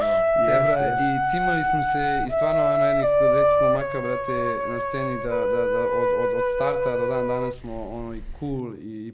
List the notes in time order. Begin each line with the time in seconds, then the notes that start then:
0.00 E5
0.75 F#5
2.28 E5
3.02 D5
3.78 C#5
5.29 B4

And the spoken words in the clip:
Jeste, bra, jeste. I cimali smo se i stvarno ono jednih od redkih momaka, brate, na sceni da, da, da od, od, od starta do dan danas smo ono i cool i, i